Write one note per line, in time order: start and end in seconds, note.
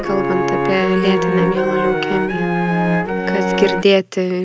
0.00 0.76 F4
0.00 0.79 G#4
0.00 1.55 C#5
0.06 0.78 C#3
0.78 1.16 F#3
0.78 2.30 F#4
0.78 1.54 A#4
1.18 1.52 F3
1.52 2.28 D#3
1.52 1.91 C5
1.52 2.28 F#5
1.91 2.29 A#4
2.28 3.04 F3
2.28 2.67 F4
2.28 3.06 G#4
2.28 3.04 G#5
2.67 3.05 D#4
3.04 3.80 F#3
3.04 3.82 C#4
3.04 3.82 A#4
3.04 3.82 F#5